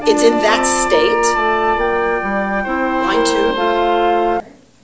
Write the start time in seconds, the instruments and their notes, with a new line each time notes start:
0.00 bassoon D4, clarinet F4, oboe D5, flute A5
0.46 bassoon C4
0.89 bassoon A#3, flute A#5
1.35 bassoon A3, flute A5
1.76 bassoon A#3, flute G5
2.22 bassoon G3
2.63 bassoon C4, clarinet E4, oboe C5
3.11 bassoon A#3
3.54 bassoon A3, clarinet F4, flute F5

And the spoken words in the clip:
It's in that state. What line are you? Line two.